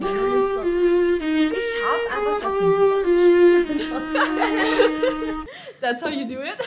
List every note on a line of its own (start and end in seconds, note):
0.02 0.62 G4
0.62 1.20 F4
1.20 1.50 D#4
1.50 2.11 A#4
2.12 2.42 G#4
2.43 3.03 G4
3.04 3.64 F4
3.64 5.46 D#4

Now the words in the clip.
Und ich so, ich habe einfach Justin Bieber angeschrieben. That's how you do it?